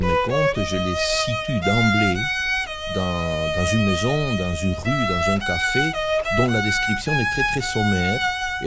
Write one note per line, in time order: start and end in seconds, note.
0.01 0.29 B4
0.29 0.55 C#5
0.55 1.61 D#5
1.61 2.14 F5
2.14 2.66 F#5
2.66 4.82 D#5
4.84 5.38 E5
5.40 5.93 F#5
5.93 6.20 D#5
6.24 6.47 E5
6.47 7.01 F#5
7.05 7.59 G#5
7.59 8.65 F#5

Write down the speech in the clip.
mes contes, je les situe d'emblée dans, dans une maison, dans une rue, dans un café, dont la description est très très sommaire, et